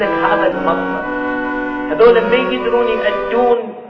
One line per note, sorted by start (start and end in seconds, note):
0.00 0.52 E3
0.00 0.49 E4
0.00 0.50 G4
0.00 0.50 B4
0.49 1.02 F#3
0.49 1.00 C#4
0.49 2.02 F#4
0.49 1.01 A#4
1.01 2.03 B2
1.01 2.03 D4
1.01 2.03 B4
2.02 2.54 F#3
2.02 3.05 F#4
2.02 2.53 A#4
2.02 2.55 C#5
2.55 3.53 B3
2.55 3.53 B4
2.55 3.53 D5
3.06 3.53 G4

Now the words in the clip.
لك هذا المطلب. هذول ما يقدرون يأدون